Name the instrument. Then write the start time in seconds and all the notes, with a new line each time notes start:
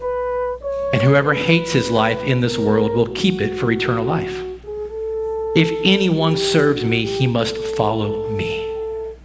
horn
0.00 B4
0.61 C#5
1.22 B4
2.45 A#4
3.07 F#4
4.63 G#4
4.89 A4
6.14 G4
6.73 F#4
7.02 G4
7.38 A4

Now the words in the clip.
And whoever hates his life in this world will keep it for eternal life. If anyone serves me, he must follow me.